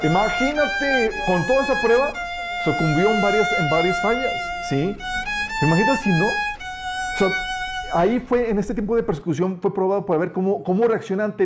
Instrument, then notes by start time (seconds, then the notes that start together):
violin
0.00 F5
0.55 G5
1.10 G#5
2.14 F5
4.99 F#5
5.25 G#5
5.49 A5
6.02 G#5
6.59 F#5